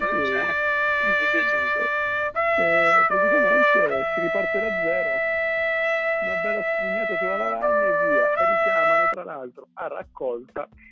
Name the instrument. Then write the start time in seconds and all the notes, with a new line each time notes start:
trumpet
0.00 D5
2.34 E5
3.09 D5
3.90 E5
7.61 D5
8.36 E5